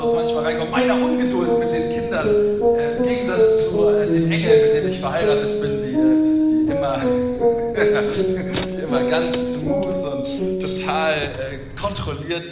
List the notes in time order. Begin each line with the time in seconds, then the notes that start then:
0.00 A#3
0.74 B3
1.45 A#3
2.23 G#3
2.60 A#3
2.97 B3
3.34 A3
3.72 G#3
4.06 E3
4.45 A3
4.81 F#3
5.20 G#3
5.93 D#4
6.67 C#4
7.02 B3
7.39 A#3
7.74 G#3
8.15 F#3
8.88 B3
9.65 C#4
10.37 F#3